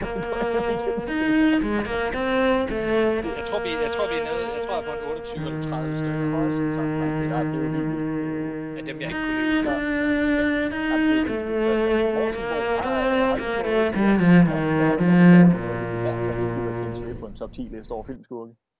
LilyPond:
\new Staff \with { instrumentName = "cello" } { \time 4/4 \tempo 4 = 112 ais2 dis'4 gis8 ais8 | c'4 a4 ais2~ | ais2 dis2~ | dis1~ |
dis4 dis'4 d'2 | dis'4 a2 ais4 | c'4 ais8 a8 g8 f8 dis4 | f4 ais,2. | }